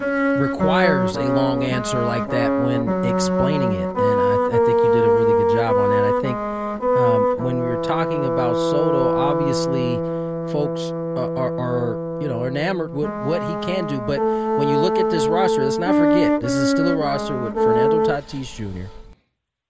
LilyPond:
\new Staff \with { instrumentName = "bassoon" } { \time 4/4 \tempo 4 = 106 cis'4 fis4 cis4 gis4 | cis4 fis2 b4 | ais2 b4 gis4 | b4 e2.~ |
e1~ | e2. gis4~ | gis4 a2. | d'4 cis'4 gis4 a4 | }